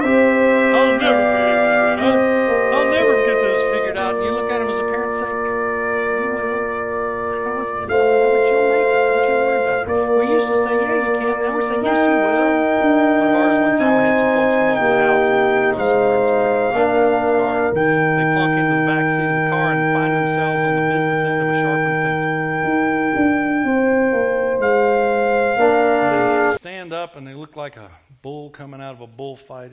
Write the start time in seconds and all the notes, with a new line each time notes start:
0.00 C4 G4 C5 E5
0.99 B3 D5 F5
1.98 C4 C5 D#5
2.47 A#3
2.95 A3 F4
3.96 A#3 A#4 D5
7.88 A3 C5 F5
9.86 A#3 A#4 D5
11.81 D#4 G5
12.81 D4
13.78 C4 C5 G#5
14.75 A#3 G4 G5
15.77 G#3 C5 F5
16.72 A#3 D4 A#4
17.72 D#3 D#4 G5
22.63 D#4
23.15 D4
23.64 C4 C5
24.11 A#3
24.58 G#3 F5
25.56 A#3 D4 A#4
26.08 G#4